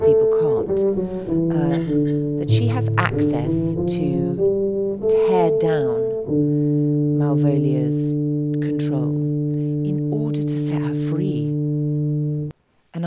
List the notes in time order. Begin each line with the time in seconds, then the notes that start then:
0.00 A3
0.67 G3
0.95 F#3
1.27 E3
1.86 D3
2.47 A2
3.12 D3
3.45 E3
3.76 F3
4.37 G3
5.01 A3
6.27 D3